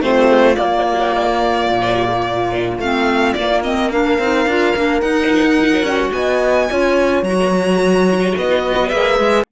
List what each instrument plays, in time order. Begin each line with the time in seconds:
0.00 cello A3, clarinet C4, horn F4, violin C5
0.54 clarinet A#3, cello A#3, violin D5
1.69 cello A#2
2.78 cello A3, clarinet C4, violin F5
3.33 cello A#3, clarinet A#3, violin D5
3.63 clarinet C4, violin D#5
3.88 clarinet D4, horn A#4, violin F5
4.18 cello C4, clarinet D#4
4.46 cello D4, clarinet F4
4.76 cello A#3, clarinet D4
5.00 clarinet D#4, cello D#4, violin F#5
5.82 cello C#4, clarinet F#4
6.12 cello B3, horn D#5, violin G#5
6.69 cello C#4, clarinet F4, horn C#5
7.22 cello F#3, clarinet F#4, violin A#5
8.37 cello B3, horn B4, violin D#5
8.88 cello A#3, clarinet G#4, violin E5
9.19 cello G#3